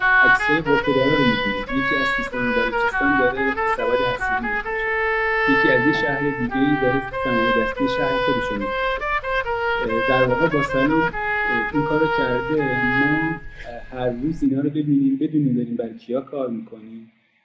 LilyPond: \new Staff \with { instrumentName = "oboe" } { \time 4/4 \tempo 4 = 143 fis'4 gis'8 ais'8 b'2 | cis''4. b'4 ais'8 fis'4 | gis'8 a'8 b'4 fis'8 gis'8 a'4~ | a'2.~ a'8 g'8~ |
g'4 c''4. b'4.~ | b'8 c''4 d''8 c''8 ais'4 c''8~ | c''8 ais'8 cis''8 c''8 ais'8 gis'4. | ais'2 gis'2 | }